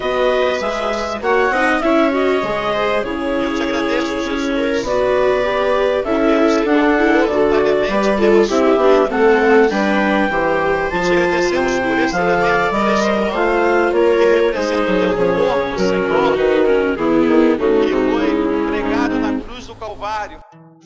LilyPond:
<<
  \new Staff \with { instrumentName = "clarinet" } { \time 4/4 \tempo 4 = 99 dis''4 e''4 fis''4 e''8 dis''8~ | dis''4 cis''2. | d''2 e''4 fis''4 | d''2 e''4 fis''4 |
g''2 a''4 g''4 | f''4 dis''4 f''4 cis''4 | c''4 cis''4 ais'4 b'8 ais'8 | gis'4 fis'4 e'4 dis'4 | }
  \new Staff \with { instrumentName = "viola" } { \time 4/4 b'2 cis''8 dis''8 cis''4~ | cis''8 c''8 gis'2~ gis'8 ais'8 | b'2 a'2~ | a'4 b'8 a'8 g'4 a'4 |
b'4 c''2.~ | c''8 d''4 c''16 ais'16 c''4 ais'4 | gis'2 fis'2 | e'4 dis'4. cis'4 c'8 | }
  \new Staff \with { instrumentName = "viola" } { \time 4/4 fis'4 gis'4 fis'8 dis'8 e'8 fis'8 | gis'4 e'2. | fis'4 g'4 e'4 d'8 e'8 | fis'4 g'8 f'8 e'8 d'8 c'4 |
d'4 g'4 f'4. e'8 | a'4 ais'4 f'2 | dis'4 cis'2 dis'8 cis'8 | b4 a8 gis2~ gis8 | }
  \new Staff \with { instrumentName = "bassoon" } { \time 4/4 b4 gis4 ais8 c'8 cis'4 | gis4 cis2 cis'4 | b2 cis'4 d'4 | d4 g4 c'8 b8 a4 |
g4 e4 f4 c4 | f4 g4 a4 ais4 | gis8 fis8 f8 cis8 fis8 e8 dis4 | e8 dis8 cis8 c8 cis4 gis,4 | }
>>